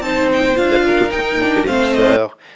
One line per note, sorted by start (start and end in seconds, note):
0.00 0.54 C4
0.00 0.54 D#4
0.00 0.85 C5
0.00 0.28 A5
0.32 0.57 G5
0.54 1.11 D4
0.54 1.08 F4
0.54 1.10 F5
0.85 1.66 A#4
1.10 1.38 D#4
1.10 1.65 D#4
1.10 1.65 G5
1.41 1.66 D4
1.65 2.17 A3
1.65 2.17 C4
1.65 2.17 C5
1.65 1.93 F5
1.93 2.17 D#5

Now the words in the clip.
il, a plutôt le sentiment qu'elle est une sœur,